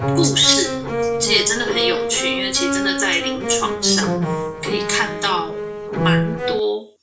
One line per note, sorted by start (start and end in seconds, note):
0.00 0.42 C#3
0.42 0.63 C#4
0.63 0.84 C4
0.88 1.25 A#3
1.25 1.68 G#3
1.72 2.14 A#3
2.16 2.54 C4
2.54 3.18 C#4
3.19 3.40 C4
3.41 3.62 A#3
3.63 3.81 G#3
3.81 4.02 G3
4.04 4.23 F3
4.23 4.66 D#3
4.68 5.95 G#3
5.97 6.37 E3
6.37 6.58 B3